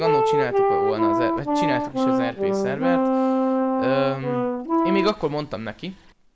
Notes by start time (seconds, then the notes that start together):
0.00 A4
0.48 G4
0.93 E4
1.42 D4
1.92 C4
2.33 G3
2.78 C4
4.20 B3
4.65 E4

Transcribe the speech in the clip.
annó csináltuk volna az, vagy csináltuk is az RP szervert, öm, én még akkor mondtam neki,